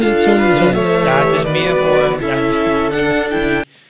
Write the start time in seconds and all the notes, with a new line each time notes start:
0.00 D4 F4 A4 F5
0.37 B4
0.73 A3 A4 C#5 E5
1.08 G4
1.44 B3 F#4 B4 D5
2.19 C#4 E4 A4 E5
2.91 D4 F#5
3.30 E4 G5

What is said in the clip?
is het zo'n... Ja, zo'n ja. eh, Ja, het is meer voor, ja, niet voor de mensen die